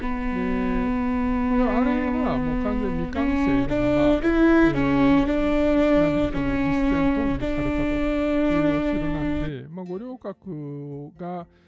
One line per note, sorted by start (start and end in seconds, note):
0.00 3.13 B3
3.13 3.66 C#4
3.69 4.22 D4
4.22 4.74 E4
4.74 5.26 C#4
5.26 6.31 D4
6.33 7.38 C#4
7.40 9.49 D4